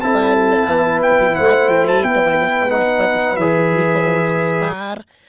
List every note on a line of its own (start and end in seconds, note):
0.00 0.67 C4
0.00 2.69 E4
0.00 0.69 A4
0.00 1.01 A5
0.67 1.35 B3
0.67 1.36 B4
1.02 1.35 G5
1.35 2.03 A3
1.35 2.02 C5
1.35 1.68 F#5
1.68 1.85 G5
1.87 2.03 A5
2.02 3.36 B3
2.02 4.72 B4
2.02 2.70 G5
2.69 3.37 D#4
2.69 3.36 F#5
3.36 4.71 E3
3.36 4.73 G#4
3.36 4.71 E5